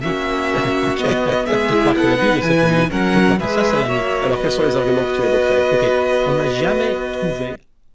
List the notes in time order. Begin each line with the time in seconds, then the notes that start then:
0.00 A#3 C#4 F#4 E5
0.97 B3 D#5
1.45 G#3 G#4 E5
1.70 E4
1.93 B3 A4 F#5
2.17 D#4 B4
2.41 E3 E4 G#5
2.67 D#4
2.89 F#3 C#4 A#4 F#5
3.39 G#3 G#4 B4 E5
3.86 A#3 F#4 C#5
4.33 B3 B4 D#5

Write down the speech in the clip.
mythe. Ok. de croire que la Bible c'est un mythe, je crois que ça c'est le mythe. Alors, quels sont les arguments que tu évoquerais? Ok, on n'a jamais trouvé